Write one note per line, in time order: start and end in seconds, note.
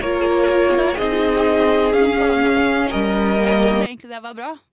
0.00 0.97 A#3
0.00 0.97 F4
0.00 0.95 A#4
0.00 0.97 C#5
0.95 1.94 C4
0.95 1.94 D#4
0.95 2.88 G#4
0.95 1.92 D#5
1.92 2.90 C#4
1.92 3.38 C#4
1.92 2.89 F5
2.89 3.86 G3
2.89 3.85 A#4
2.89 3.86 D#5
3.38 3.86 A#3